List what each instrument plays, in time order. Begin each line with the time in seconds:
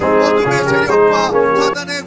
0.00 tuba G#3, trombone C4, horn D#4, trumpet G#4
0.44 tuba C#3, trombone C#4, horn F4
0.65 horn G4, trumpet A#4
0.87 tuba G#3, trombone D#4, horn G#4, trumpet C5
1.31 tuba A#3, trombone C#4, trumpet C#5
1.51 horn G4